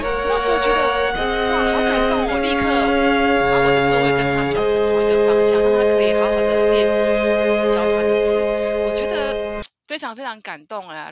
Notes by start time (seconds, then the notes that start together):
0.00 A#3 A#4 C#5 F#5
1.15 C4 G#4 D#5
2.27 C#4 C#5 F5
3.40 C#3
4.54 G#3 C5 D#5